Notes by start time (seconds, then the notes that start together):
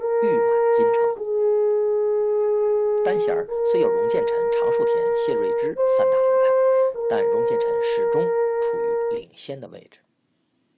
0.00 A#4
1.16 G#4
3.48 A#4
5.76 C5
6.94 A#4